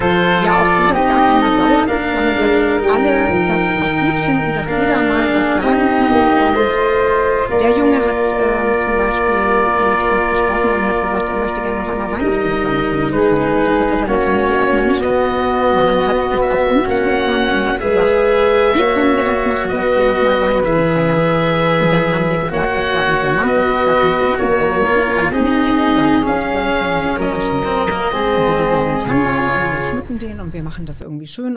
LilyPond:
<<
  \new Staff \with { instrumentName = "oboe" } { \time 4/4 \tempo 4 = 64 c''8 d''8 dis''4 f''4 g''4~ | g''4 f''4 dis''2 | d''1~ | d''4 dis''4 b'4 cis''4 |
dis''4. e''8 fis''4 e''4~ | e''4 dis''4 e''2 | fis''4 dis''4 cis''4 dis''4 | f''4 dis''2 cis''4 | }
  \new Staff \with { instrumentName = "flute" } { \time 4/4 a'4 g'8 a'8 ais'2~ | ais'4. gis'8 g'4 c''4 | ais'1~ | ais'2 gis'4 fis'4~ |
fis'2. b'4 | cis''4 b'2. | cis''4 b'4 ais'4 gis'4~ | gis'4 ais'4 gis'2 | }
  \new Staff \with { instrumentName = "cello" } { \time 4/4 f'4 dis'4 d'4 dis'4~ | dis'4 d'4 dis'4 f'4~ | f'1~ | f'4 dis'2 cis'4 |
b2 cis'4 gis'4 | fis'2 gis'2 | fis'2~ fis'8 f'8 dis'4 | cis'4. c'16 ais16 c'4 f'4 | }
  \new Staff \with { instrumentName = "tuba" } { \time 4/4 f4 c'4 ais8 gis8 g8 f8 | dis4 ais4 c'8 ais8 a4 | ais1~ | ais4 g4 gis4 ais4 |
b2 ais4 gis4 | ais4 b4 e2 | ais4 b4 ais4 c'4 | cis'4 fis4 gis4 cis4 | }
>>